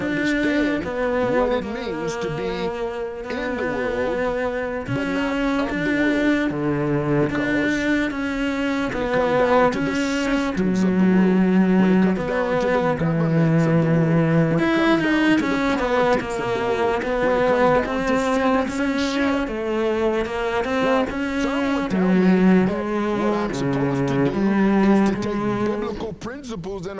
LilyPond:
\new Staff \with { instrumentName = "cello" } { \time 4/4 \tempo 4 = 74 d'4 b4 ais2 | b2 cis'4 d'4 | d4 d'4 cis'4 b4 | cis'4 fis2 b4 |
e2 e'8 dis'8 cis'8 b8 | ais4 b4 c'4 cis'4 | a4 ais8 c'8 cis'4 fis4 | gis4 cis4 g4 gis4 | }